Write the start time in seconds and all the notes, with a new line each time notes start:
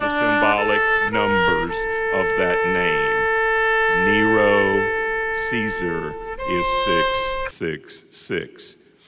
0.00 D4
0.57 A4
1.11 A#4
1.68 A4
6.38 C5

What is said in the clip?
the symbolic numbers of that name? Nero Caesar is 666.